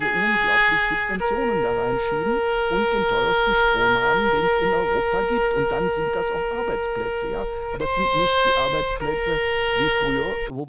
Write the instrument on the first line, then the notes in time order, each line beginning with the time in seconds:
oboe
0.00 G#4
1.20 A#4
7.79 C5
9.00 A#4